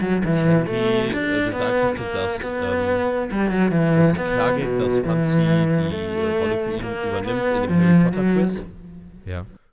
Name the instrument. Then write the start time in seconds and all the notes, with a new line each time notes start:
cello
0.00 F#3
0.24 E3
0.66 A3
1.13 D4
1.52 B3
1.96 A#3
2.42 B3
3.31 G3
3.50 F#3
3.71 E3
4.17 B3
4.63 B2
5.03 E3
5.90 A3
6.82 A#3
7.24 B3
7.68 F3
8.11 F#3